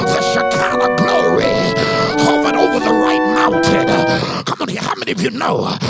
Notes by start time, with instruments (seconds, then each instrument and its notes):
0.00 tuba A#3, trombone F#4, horn C#5, trumpet F#5
0.68 tuba B3, horn B4, trumpet D5
1.40 tuba C#4, trombone E4, horn A4, trumpet E5
2.09 tuba D4, trombone D4, trumpet F#5
2.44 trombone E4, trumpet G5
2.79 tuba D#4, trombone F#4, horn B4, trumpet A5
3.50 trombone E4, tuba E4, trumpet G5
3.85 trombone D#4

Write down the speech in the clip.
the Shekinah glory hovered over the right mountain. Come on, here, how many of you know